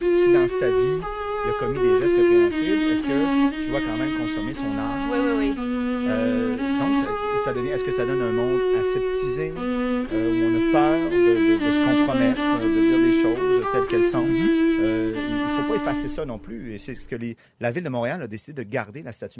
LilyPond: \new Staff \with { instrumentName = "viola" } { \time 4/4 \tempo 4 = 119 f'4 fis'4 gis'4. fis'8 | f'4 dis'4 cis'4 dis'4~ | dis'4 cis'2 b4~ | b4 cis'4 gis'4 fis'4~ |
fis'2. b4 | e'2 f'8 e'8 d'4 | c'8 d'8 e'4. fis'8 g'8 f'8 | e'2 d'2 | }